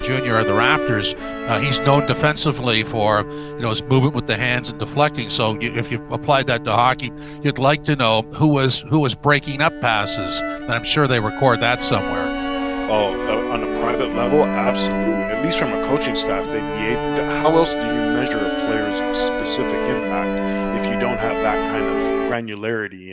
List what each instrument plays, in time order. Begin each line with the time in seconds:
0.00 cello D4, viola F#4, violin A4 D5
1.16 cello A3, viola C#4, violin E5
2.33 cello D3, viola D4, violin F#5
9.43 cello D4
10.01 violin E5
10.61 violin F#5
11.19 cello C#4
11.75 cello B3, viola C#4, violin C#5
12.35 cello A#3
12.93 cello B3, viola D4, violin F#4
13.51 cello A3
14.11 cello G3, violin B4 E5
15.28 cello A3, viola C#4, violin A4
16.45 cello D3, viola D4, violin F#5
17.65 cello D4
18.25 cello C#4
18.79 cello B3, violin B4
19.43 cello A3
20.01 cello G3, violin E5
21.17 cello A3, viola C#4, violin A4
21.76 violin G4